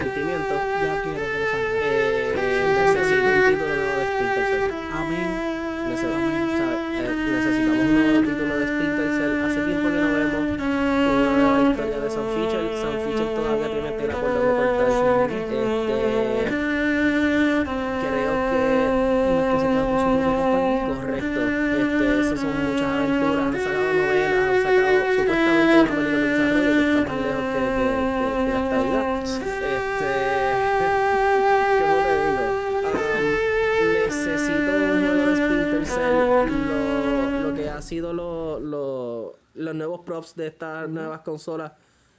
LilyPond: \new Staff \with { instrumentName = "cello" } { \time 4/4 \tempo 4 = 51 g'4 a'4 g'8 fis'8 g'4 | e'2 dis'4 d'4~ | d'4 cis'4 a2 | b4 a4 d'4 c'4~ |
c'2 d'4 cis'4 | fis'4. e'8 d'4 c'4~ | c'4 g'2. | a'4 d'4. b8 cis'4 | }